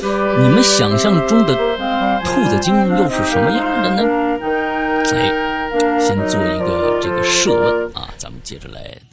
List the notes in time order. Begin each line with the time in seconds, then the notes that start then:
0.00 G3 G4 B4 D5
0.88 C4 C5 E5
1.57 A#3
1.76 G#3 C4 F5
1.99 G3
2.19 F3 F4 G#5
2.42 G3
2.63 C4 G5
2.86 D4 F5
3.08 D#4 G4 D#5
3.29 A#3 F5
3.53 G#3 C5
3.96 A#3 D4 A#4
4.39 D#3 D#4 G5
5.70 A#3 D4 F5
6.15 F#3 D#4 D#5
6.57 F3 F4 D5
6.80 D#3
7.01 F3 A4 C5
7.45 A#3 A#4 D5